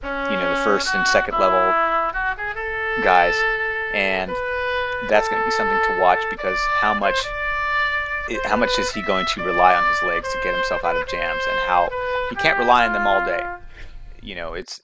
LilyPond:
\new Staff \with { instrumentName = "oboe" } { \time 4/4 \tempo 4 = 141 cis'2 fis'4 e'4~ | e'4 fis'8 gis'8 a'2~ | a'2 b'2 | a'2. d''4~ |
d''8 c''8 d''2~ d''8 c''8 | b'4 e''4 d''2 | c''4. b'8 c''2 | b'4 g'4 f'2 | }